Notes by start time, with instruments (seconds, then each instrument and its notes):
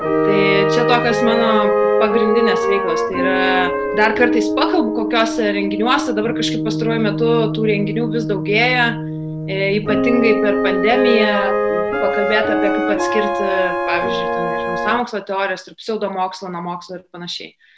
0.00 tuba D#3, trombone G4, horn A#4, trumpet D#5
1.06 tuba G#3, trombone G#4, horn C5
2.08 tuba A#3, horn A#4, trumpet C#5
2.61 trombone G4
2.85 trombone F4
3.11 tuba C4, trombone D#4, horn G#4, trumpet C5
3.63 tuba C#4
4.16 tuba D#4, trumpet A#4
5.18 horn G4
6.23 tuba D#3
9.83 tuba C4, horn G#4, trumpet D#5
10.86 tuba G#3, trombone G#4, horn C5
11.91 tuba C#4, horn C#5, trumpet F5
12.43 tuba D#4, trumpet F#5
12.94 tuba F4, trombone F4, trumpet G#5
14.01 tuba A#3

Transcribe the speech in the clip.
Tai čia tokios mano pagrindinės veiklos. Tai yra dar kartais pakalbu kokiuose renginiuose, dabar kažkaip pastaruoju metu tų renginių vis daugėja ypatingai per pandemiją, pakalbėti apie kaip atskirti, pavyzdžiui, ten, nežinau, samokslo teorijos ir pseudomokslo nuo mokslo ir panašiai.